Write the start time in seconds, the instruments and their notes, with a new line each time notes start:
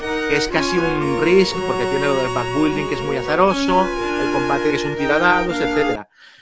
0.00 double bass D#4, clarinet D#4, viola A#4, violin F#5
0.47 double bass C#4, clarinet F4, viola C#5, violin G#5
0.74 double bass B3
0.99 double bass A#3, violin A#5
1.50 double bass F#3, clarinet F#4
2.75 double bass G#3
3.00 double bass A#3
3.24 double bass B3
3.46 double bass C#4, clarinet C#4, violin G#5
3.73 clarinet F4, viola B4
3.96 double bass D4, viola A#4
4.97 double bass D#4, clarinet D#4, violin G5
5.46 double bass A#3, clarinet D4, violin F5
5.72 viola G#4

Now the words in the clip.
que es casi un risk, porque tiene lo del backbuilding que es muy azaroso, el combate que es un tiradados, etcétera.